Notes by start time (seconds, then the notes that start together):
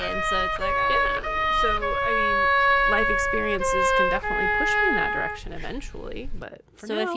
0.00 D#5
0.59 C#5
1.22 D#5
1.80 C#5
3.59 C5
4.22 G#4